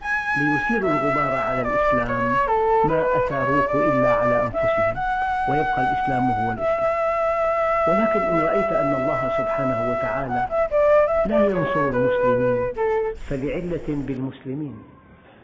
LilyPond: \new Staff \with { instrumentName = "flute" } { \time 4/4 \tempo 4 = 146 gis''2 e''2 | d''4 cis''4 a'4 b'4 | cis''4 d''2 e''4 | fis''1 |
e''1~ | e''1~ | e''4 fis''8 e''8 d''4 e''8 d''8 | cis''4 b'2 a'4 | }